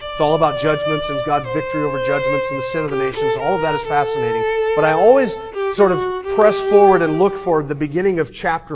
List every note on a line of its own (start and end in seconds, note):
0.00 1.44 D5
1.44 2.88 C5
2.89 3.13 G4
3.15 3.39 A4
3.39 3.84 A#4
3.84 5.52 A4
5.53 5.77 G4
5.77 6.23 F#4
6.23 7.67 G4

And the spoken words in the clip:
It's all about judgments and God's victory over judgments and the sin of the nations. All of that is fascinating. But I always sort of press forward and look for the beginning of chapter